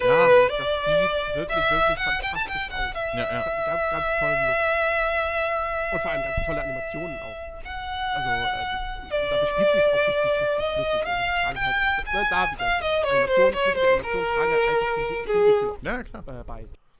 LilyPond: \new Staff \with { instrumentName = "violin" } { \time 4/4 \tempo 4 = 122 b'4 d''2 e''4 | fis''8 g''16 a''16 g''8 fis''8 e''2~ | e''1~ | e''2.~ e''8 fis''8~ |
fis''2~ fis''8 d''4.~ | d''4. dis''4 f''4 g''8~ | g''8 gis''4 f''8 dis''8 cis''8 c''8 cis''8 | c''8 ais'2~ ais'8 gis'4 | }